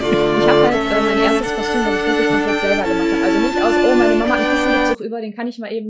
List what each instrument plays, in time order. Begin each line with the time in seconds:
0.00 cello D3, viola A3, violin F4 D5
0.70 cello A3, viola C#4, violin A4 E5
1.43 viola D4, cello D4, violin F#5
2.47 violin G5
2.82 cello C#4, viola E4, violin A5
3.52 cello D4, viola F4, violin D5
4.24 cello B3, viola D4, violin G5